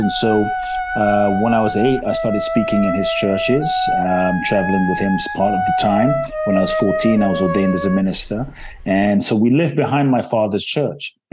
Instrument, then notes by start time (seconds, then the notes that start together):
flute
0.00 F#5
2.04 E5
3.59 F#5
4.05 G#5
5.38 F#5
5.82 E5
6.27 D#5
7.15 C#5